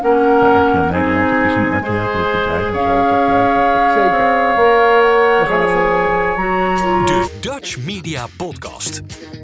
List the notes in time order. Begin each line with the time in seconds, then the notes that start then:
0.00 A#3 C#4 A#4 F#5
0.90 C4 D#4 G#4 G#5
1.80 G#3 G#4 C5
2.72 C#4 C#5 F5
4.10 C4
4.55 A#3 A#4
5.01 F#5
5.46 F3 G#4 G#5
6.36 F#3 F#4 A#5
6.81 F4